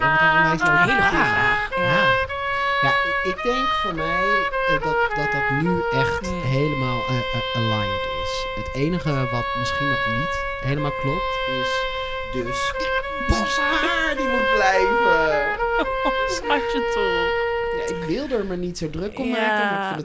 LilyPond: \new Staff \with { instrumentName = "oboe" } { \time 4/4 \tempo 4 = 106 dis'4 f'8 g'8 gis'4 c''4 | cis''2 dis''4 cis''4 | c''8 ais'8 gis'4 ais'4 c''4~ | c''1 |
cis''2. c''4~ | c''2 cis''8 c''8 cis''4~ | cis''4 c''4 ais'4 gis'8 ais'8 | c''4 ais'2. | }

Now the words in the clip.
En wat een onwijs leuke Een hele vraag. goede vraag, ja. ja. Ja, ik denk voor mij eh, dat, dat dat nu echt Hmm. helemaal eh, eh, aligned is. Het enige wat misschien nog niet helemaal klopt, is dus die bos haar die moet blijven. Schatje toch. Ja, ik wil er me niet zo druk om maken, maar ik Ja, vind het